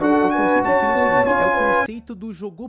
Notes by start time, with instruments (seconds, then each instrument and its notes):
0.00 tuba D4, trombone F#4, horn A4, trumpet F#5
0.30 horn B4, trumpet G#5
0.64 tuba C#4, horn C#5, trumpet A5
0.94 tuba B3
1.24 tuba C#4, trombone F4, trumpet G#5
1.54 horn B4